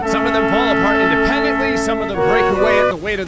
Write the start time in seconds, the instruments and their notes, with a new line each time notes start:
0.00 bassoon A3, clarinet C#4, oboe A4, flute E5
2.12 bassoon A#3, clarinet F#4, oboe C#5, flute F#5
2.54 bassoon B3, oboe B4, flute D5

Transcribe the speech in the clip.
Some of them fall apart independently, some of them break away at the weight of